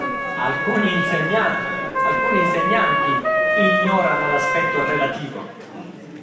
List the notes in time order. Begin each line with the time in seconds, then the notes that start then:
0.00 C#5
1.94 C5
2.55 C#5
3.23 D#5
3.85 C5